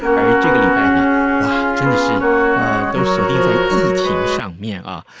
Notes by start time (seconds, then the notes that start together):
0.00 A#3 C#4 F#4 A#4
0.41 B3
0.76 C#4 G#4
1.48 F4
1.83 B3
2.19 A#3 F#4 C#5
2.57 G#3
2.94 F#3 F#4 A#4
3.32 F3
3.69 F#3
4.03 G#3 B4